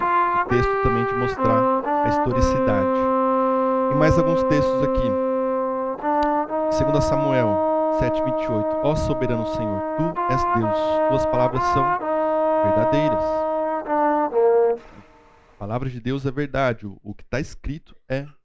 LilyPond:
\new Staff \with { instrumentName = "trombone" } { \time 4/4 \tempo 4 = 130 f'4 g'2 c'4 | d'4 c'2.~ | c'1~ | c'4 d'4 dis'2~ |
dis'1~ | dis'2 f'4 dis'4~ | dis'4 f'4 dis'2~ | dis'2 d'4 ais4 | }